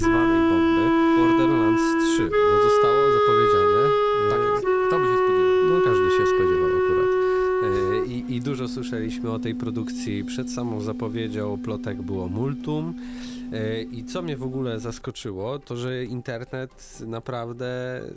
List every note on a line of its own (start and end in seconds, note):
0.01 2.29 E4
2.29 4.60 G#4
4.62 8.06 F#4
8.06 14.98 B3